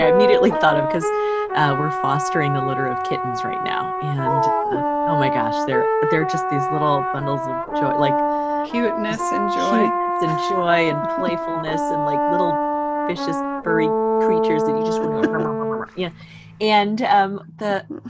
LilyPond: \new Staff \with { instrumentName = "trombone" } { \time 4/4 \tempo 4 = 121 b4 dis'4 gis'4 fis'4~ | fis'1~ | fis'8 e'4 d'2 a'8~ | a'8 fis'2 e'4 d'8~ |
d'4. e'4 f'4.~ | f'4. e'2 d'8~ | d'2~ d'8 cis'4 a8~ | a1 | }